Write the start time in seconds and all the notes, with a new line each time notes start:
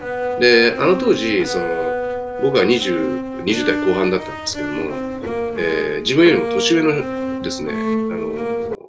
0.00 B3
0.70 C4
1.42 B3
2.79 C4
3.52 D4
4.18 D#4
4.53 D4
4.88 C4
5.25 A#3
5.56 G#3
6.28 A#3
6.97 C4
7.67 A3
8.36 A#3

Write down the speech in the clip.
で、あの当時、その、僕は20、20代後半だったんですけども、えー自分よりも年上のですね、あの、